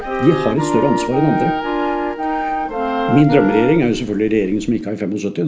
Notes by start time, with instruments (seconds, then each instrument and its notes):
0.00 bassoon C4, oboe D#5, flute G5
0.07 clarinet G4
0.27 flute G#5
0.55 bassoon D4, clarinet F4, oboe A#4, flute A#5
1.09 bassoon D#4, clarinet D#4, flute G5
1.61 bassoon D4, clarinet F4, flute G#5
2.16 bassoon D#4, clarinet D#4, flute G5
2.68 bassoon A3, clarinet C4, oboe C5, flute F5
3.25 bassoon A#3, clarinet D4, oboe A#4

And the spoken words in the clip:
de har et større ansvar enn andre. Min drømmeregjering er jo selvfølgelig regjeringen som gikk av i 75.